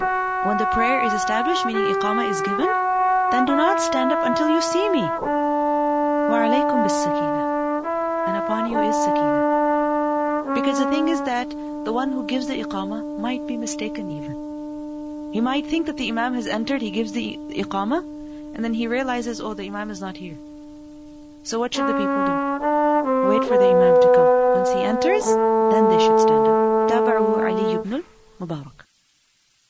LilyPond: \new Staff \with { instrumentName = "trombone" } { \time 4/4 \tempo 4 = 69 fis'2 g'4 fis'4 | e'2 d'2~ | d'4 e'4 d'2 | cis'4 d'2.~ |
d'1~ | d'1~ | d'4 cis'4 d'8 c'8 b4~ | b4 a2. | }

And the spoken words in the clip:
When the prayer is established, meaning iqama is given, then do not stand up until you see me. وعليكم بالسكينة And upon you is sakina. Because the thing is that the one who gives the iqama might be mistaken even. He might think that the imam has entered, he gives the iqama, and then he realizes, oh, the imam is not here. So what should the people do? Wait for the imam to come. Once he enters, then they should stand up. تابعه علي بن المبارك.